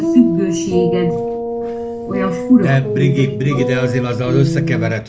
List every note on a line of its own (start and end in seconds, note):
0.00 0.71 E4
0.71 2.12 A#3
2.12 2.82 B3
2.82 3.53 G#3
3.54 4.25 B3
4.25 4.93 E3